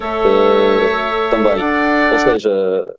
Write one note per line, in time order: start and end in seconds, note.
0.00 1.55 A3
0.00 2.32 A4
0.00 1.57 C#5
0.00 1.59 E5
1.57 2.37 D4
1.57 2.36 D5
1.57 2.37 F#5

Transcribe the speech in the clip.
claro. uh, também. Ou seja,